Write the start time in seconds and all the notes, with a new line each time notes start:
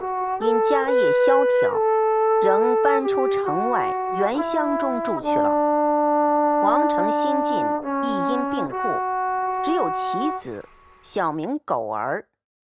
0.00 F#4
0.40 A4
0.86 B4
1.73 A4
3.02 G4
3.45 F#4
4.36 E4
5.22 D4
7.82 C#4
8.70 F#4